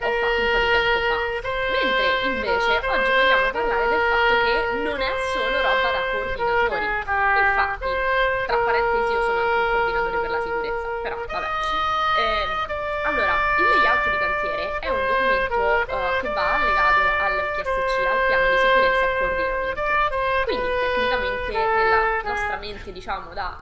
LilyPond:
\new Staff \with { instrumentName = "oboe" } { \time 4/4 \tempo 4 = 85 ais'2 c''4. ais'8 | c''4 ais'2 c''4~ | c''4 ais'8 gis'8 g'4 c''4 | ais'1 |
dis''2 d''2~ | d''4 c''4 ais'8 c''8 d''4~ | d''4 c''2. | d''8 c''8 b'4. a'4 gis'8 | }